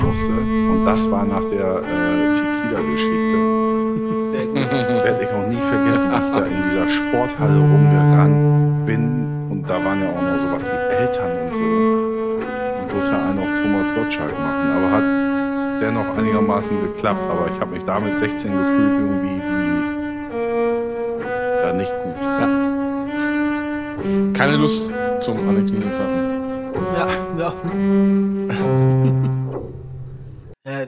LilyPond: \new Staff \with { instrumentName = "double bass" } { \time 4/4 \tempo 4 = 65 a2 d'4 a4~ | a4 b4 cis'4 d'4 | d2~ d8 d'8 cis'8 b8~ | b8 a4 b8 cis'8 d'4 cis'8~ |
cis'4. a8 gis8 fis4 d'8 | cis'4 d'4 ais4 b4 | cis'4 d'4 g8 a8 b8 g8 | c'4 fis4 g4 c4 | }